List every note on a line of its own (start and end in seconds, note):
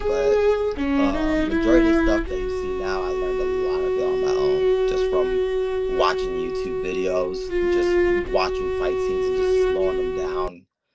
0.00 0.75 G#4
0.76 1.13 C#4
1.13 1.50 D#4
1.50 2.25 E4
2.26 7.49 F#4
7.49 8.24 F4
8.26 10.48 F#4